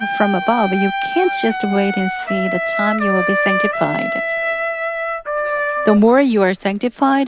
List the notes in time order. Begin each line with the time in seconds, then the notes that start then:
0.00 G5
1.50 F#5
2.26 E5
2.99 D5
3.72 E5
5.26 D5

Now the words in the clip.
from above. You can't just wait and see the time you will be sanctified. The more you are sanctified,